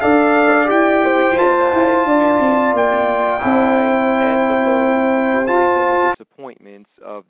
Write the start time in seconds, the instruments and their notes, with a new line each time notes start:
0.00 tuba D4, trombone A4, horn D5, trumpet F5
0.65 tuba E4, trombone G4, trumpet G5
1.04 horn C5
1.37 trombone F4, tuba F4, trumpet A5
1.72 tuba E4
2.05 tuba D4, horn D5
2.39 tuba C4
2.73 tuba A#3, trumpet G5
3.41 tuba C4, trombone E4, horn C5
5.46 trombone F4, tuba F4, trumpet A5